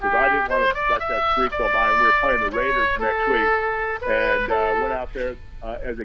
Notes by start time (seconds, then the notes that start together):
0.00 G4
0.49 C5
0.74 D5
0.99 E5
1.51 D5
2.51 C#5
2.99 A4
4.01 B4
4.49 A4